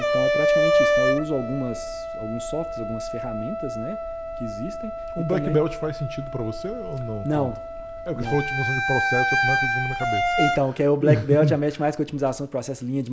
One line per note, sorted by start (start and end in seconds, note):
0.00 1.18 D5
1.18 8.24 E5
8.25 9.99 G5
9.99 10.58 F5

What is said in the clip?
Então, é praticamente isso. Então, eu uso algumas, alguns softwares, algumas ferramentas né? que existem. O Black também... Belt faz sentido para você ou não? Não, é, porque você falou otimização de processo, foi a primeira coisa que veio na minha cabeça. Então, que é o Black Belt, já mete mais com otimização de processo, linha de